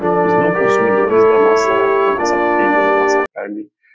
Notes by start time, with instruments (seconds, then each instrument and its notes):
0.00 tuba F3, trombone D4, horn A4, trumpet D5
0.53 tuba G3, trombone G4, horn A#4
1.07 tuba A3, trombone E4, horn A4, trumpet C#5
1.63 horn G4
2.17 tuba A#3, trombone D4, horn F4, trumpet D5
2.72 horn G4